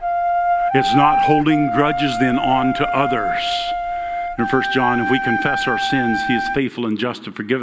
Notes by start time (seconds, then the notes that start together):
0.00 F5
0.69 G5
1.48 F5
4.36 G5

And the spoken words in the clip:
It's not holding grudges then on to others in 1 John, if we confess our sins, he is faithful and just to forgive